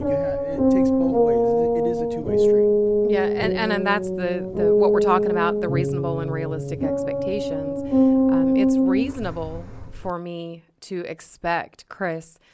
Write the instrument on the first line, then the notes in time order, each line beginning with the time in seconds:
tuba
0.00 C#4
0.58 C4
1.12 A#3
2.26 G#3
3.41 F#3
4.55 G#3
5.68 C#3
6.80 C#4
7.91 C4